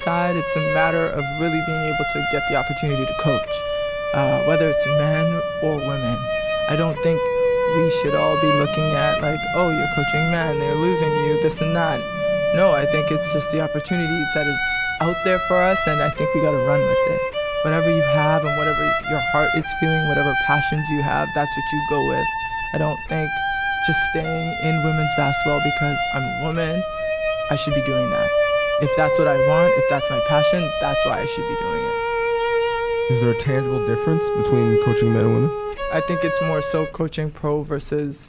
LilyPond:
\new Staff \with { instrumentName = "violin" } { \time 4/4 \tempo 4 = 52 cis''4 f''4. dis''8 d''4~ | d''4 dis''4 b'4 cis''8 dis''8 | f''4 ais'4 d''2 | fis''4 e''4 c''4 d''4 |
e''8 f''8 g''4 a''2 | g''4 f''2 dis''4 | d''4 c''4 d''8 dis''8 ais'4~ | ais'4 gis'2 cis''4 | }